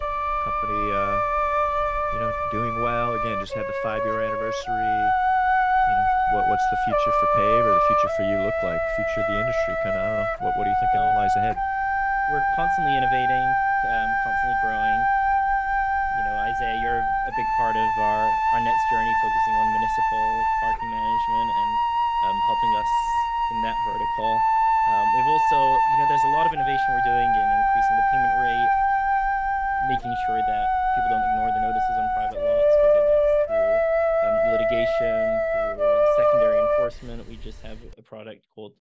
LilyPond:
\new Staff \with { instrumentName = "flute" } { \time 4/4 \tempo 4 = 52 d''2. cis''4 | fis''2 d''4 e''4~ | e''4 fis''4 g''2~ | g''2. a''4~ |
a''2 ais''2~ | ais''4 a''2 g''4~ | g''2 fis''2 | d''4 e''2 d''4 | }